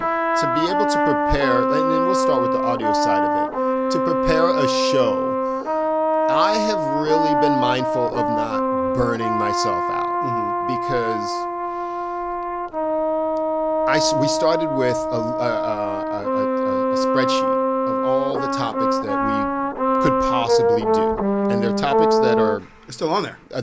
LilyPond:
\new Staff \with { instrumentName = "trombone" } { \time 4/4 \tempo 4 = 85 e'4 d'4 c'2 | d'4 c'2. | dis'2 d'4 dis'8 d'8 | c'4 f'2.~ |
f'2 dis'2~ | dis'2. c'4~ | c'2 cis'8 c'8 cis'4 | c'4 ais8 a8 g4 a4 | }